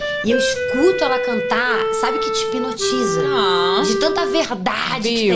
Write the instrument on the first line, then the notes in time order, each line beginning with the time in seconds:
clarinet
0.00 D5
0.29 C5
0.55 B4
1.66 A4
2.79 G4